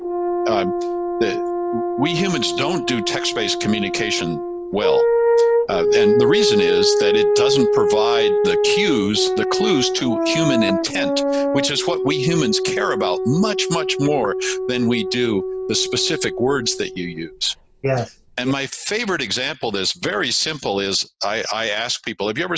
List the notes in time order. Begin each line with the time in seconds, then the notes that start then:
0.00 F4
4.81 A#4
5.70 G#4
9.13 F#4
10.00 E4
10.88 C#4
11.73 F#4